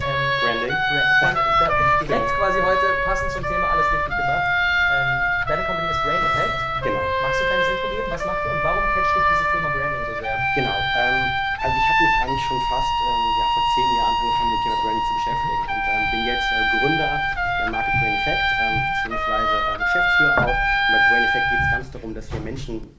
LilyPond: \new Staff \with { instrumentName = "oboe" } { \time 4/4 \tempo 4 = 88 cis''4 fis''4 e''8 d''8 cis''4~ | cis''4 d''4 f''2 | e''2 c''2 | d''2. g''4~ |
g''4 a''4 ais''2~ | ais''2. g''4~ | g''4. f''8 g''2 | dis''4 f''4 g''2 | }